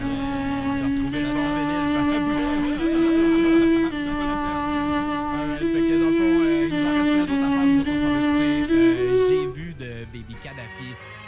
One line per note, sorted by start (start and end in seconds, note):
0.00 1.12 C#4
1.12 2.79 D4
2.79 3.90 E4
3.90 5.59 D4
5.60 6.70 E4
6.70 7.26 D4
7.27 7.83 C#4
7.85 8.68 D4
8.68 8.95 E4
8.95 9.51 F#4